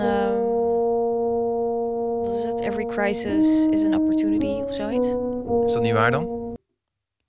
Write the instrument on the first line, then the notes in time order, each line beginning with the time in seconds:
tuba
0.00 A#3
3.28 D#4
4.38 C#4
4.90 B3
5.47 A#3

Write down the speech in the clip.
ehm, wat is het? Every crisis is an opportunity of zoiets. Is dat niet waar dan?